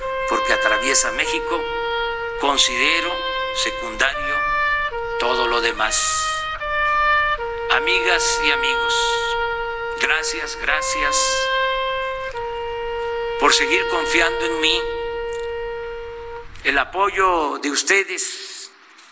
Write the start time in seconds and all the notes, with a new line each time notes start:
0.00 C5
1.23 A#4
2.44 C5
4.12 D5
4.91 A#4
5.76 D#5
6.59 D5
7.38 A#4
10.68 C5
12.33 A#4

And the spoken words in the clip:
porque atraviesa México, considero secundario todo lo demás. Amigas y amigos, gracias, gracias por seguir confiando en mí. El apoyo de ustedes